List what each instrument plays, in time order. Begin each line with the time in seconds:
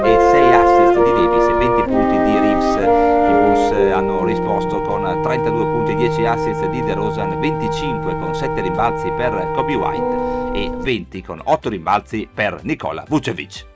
0.00 tuba A3, viola F4, saxophone C5, flute F5
0.94 tuba A#3, saxophone A#4, flute D5
1.85 tuba C4, viola D#4, saxophone G4
1.91 flute D#5
2.80 tuba A#3, viola D4, saxophone A#4, flute F5
3.26 tuba G#3
3.69 viola D#4, flute G5
3.75 tuba G3
4.20 tuba F3
4.66 tuba D#3
9.94 tuba B3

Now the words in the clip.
e 6 assist di Davis e 20 punti di Reeves. I Bulls eh, hanno risposto con 32 punti e 10 assist di DeRozan, 25 con 7 rimbalzi per Kobe White e 20 con 8 rimbalzi per Nikola Vucevic.